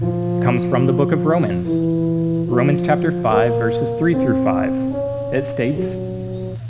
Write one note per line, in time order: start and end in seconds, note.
0.00 1.64 F3
1.64 2.46 E3
2.46 3.28 F3
3.29 4.11 A#3
4.12 4.91 C4
4.91 5.73 C#4
5.76 6.56 F#3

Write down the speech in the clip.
comes from the book of Romans. Romans chapter 5, verses 3 through 5. It states,